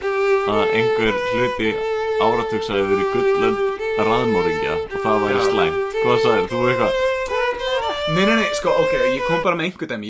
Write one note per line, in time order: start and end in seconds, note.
0.01 0.52 G4
0.52 1.06 A4
1.06 1.60 B4
1.63 2.71 A4
2.71 3.78 G4
3.78 4.86 A4
4.90 5.93 G4
5.93 6.47 A4
6.49 7.28 C5
7.28 7.55 B4
7.59 7.81 C5
7.81 8.62 D5
8.65 9.17 C5
9.17 9.44 B4